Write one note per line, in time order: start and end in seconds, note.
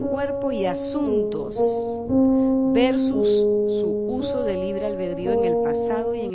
0.00 1.04 C#4
1.04 1.56 G#3
1.56 2.08 A#3
2.08 3.13 C4
3.13 4.18 G#3
4.19 5.24 C#4
5.24 6.30 A#3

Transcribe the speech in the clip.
cuerpo y asuntos versus su uso de libre albedrío en el pasado y en